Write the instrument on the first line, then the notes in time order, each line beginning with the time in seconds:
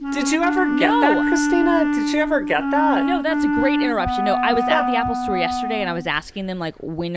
clarinet
0.00 C#4
0.38 D4
2.56 C#4
3.25 D4
3.95 B3